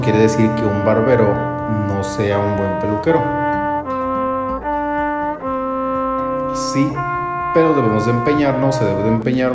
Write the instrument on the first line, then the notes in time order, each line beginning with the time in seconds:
trombone
0.00 D4
2.29 D#4
3.08 D4
3.84 C4
4.62 D4
5.40 C4
6.95 F4
8.43 D#4